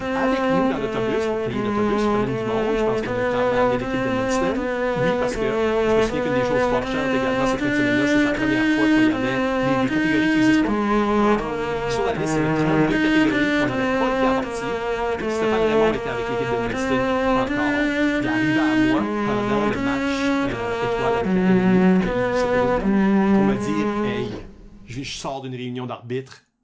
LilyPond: \new Staff \with { instrumentName = "cello" } { \time 4/4 \tempo 4 = 79 c'4 a4 gis4 a4 | b4 c'4 b4 a4 | b4 c'4 d'4 dis'4 | c'4 dis'4 gis4 ais4 |
dis4 dis'8 d'8 c'4 ais4 | a4 ais4 c'4 d'4 | dis'4 gis4 cis'4 ais4 | fis4 b4 g4 gis4 | }